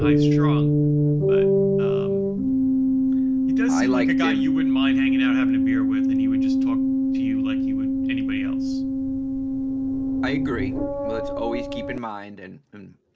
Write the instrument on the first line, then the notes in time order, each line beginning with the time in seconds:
tuba
0.00 D3
1.19 G3
2.36 C4
10.77 C#4